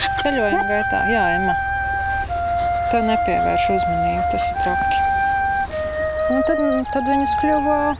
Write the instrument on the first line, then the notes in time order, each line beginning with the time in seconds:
flute
0.00 G5
2.27 F5
4.54 G5
5.69 D#5
6.82 G#5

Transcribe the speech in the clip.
ceļojuma gaitā. Jā, Emma. Tā nepievērš uzmanību, tas ir traki. Un tad, tad viņas kļuva